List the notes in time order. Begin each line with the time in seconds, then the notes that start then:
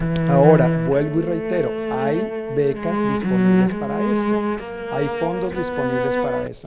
0.00 E3
0.92 A3
2.75 G#3
3.23 F#3
3.71 G#3
4.58 A#3
5.54 B3